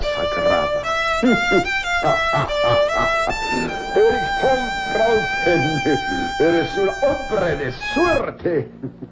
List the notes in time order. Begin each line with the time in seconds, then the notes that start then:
0.02 D5
0.83 E5
1.25 F5
1.64 G5
1.83 F5
2.04 E5
2.48 D5
2.88 E5
3.29 A5
3.68 G5
7.80 G#5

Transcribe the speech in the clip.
sagrada. Erich von Fraufen, eres un hombre de suerte.